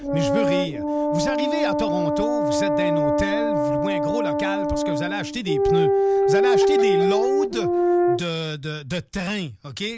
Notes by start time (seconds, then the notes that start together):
0.00 C#4
0.72 D4
5.45 G4
7.51 F4